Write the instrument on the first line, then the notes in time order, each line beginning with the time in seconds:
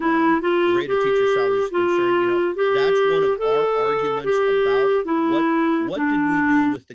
clarinet
0.00 E4
0.41 F4
0.86 G4
1.70 F4
2.55 G4
3.38 A4
4.23 G4
5.04 E4
5.95 D4